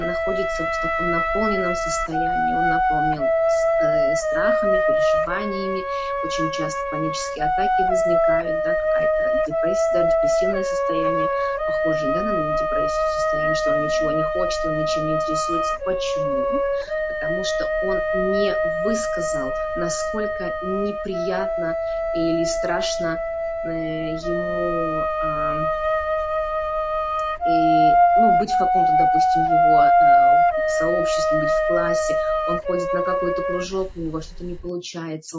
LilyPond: \new Staff \with { instrumentName = "flute" } { \time 4/4 \tempo 4 = 57 e''2 fis''4 e''4 | dis''4 cis''2 fis''8 e''8 | dis''4 e''4 cis''4 dis''4~ | dis''2. cis''4 |
dis''1 | e''2. dis''4~ | dis''2 f''4 fis''4 | f''4 dis''2 cis''4 | }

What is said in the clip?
находится в таком наполненном состоянии. Он наполнен э, страхами, переживаниями. Очень часто панические атаки возникают, да, какая-то депрессия, да, депрессивное состояние, похожее да, на депрессию, состояние, что он ничего не хочет, он ничем не интересуется. Почему? Потому что он не высказал, насколько неприятно или страшно э, ему и, ну, быть в каком-то, допустим, его э, сообществе, быть в классе, он ходит на какой-то кружок, у него что-то не получается,